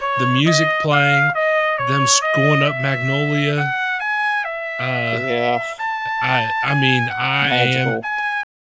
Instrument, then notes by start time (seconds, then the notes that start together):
trumpet
0.00 C#5
0.45 D#5
0.92 F5
1.34 D#5
1.77 C#5
2.21 D#5
2.66 E5
3.56 F#5
4.00 G#5
4.44 E5
5.78 A5
6.67 G#5
7.09 F#5
8.02 G#5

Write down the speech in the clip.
the music playing, them going up Magnolia. Uh, yeah. I I mean I am.